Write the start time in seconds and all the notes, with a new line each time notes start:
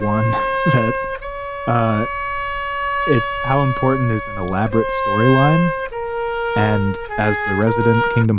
0.00 C5
1.20 C#5
4.71 C5
5.91 A#4
7.09 G#4
7.65 A#4